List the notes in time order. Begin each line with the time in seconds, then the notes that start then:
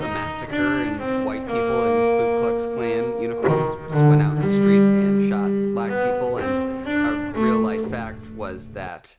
0.00 D#4
0.51 D4
0.99 C4
1.47 A#3
3.47 D#3
3.93 D3
4.41 G3
5.88 B3
6.40 C4
6.85 D4
7.35 A3